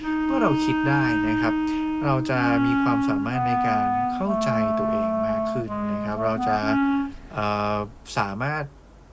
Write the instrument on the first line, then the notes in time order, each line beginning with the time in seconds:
clarinet
0.00 D#4
2.33 C#4
3.29 B3
4.24 A3
5.65 G#3
6.14 A3
6.35 B3
6.61 C#4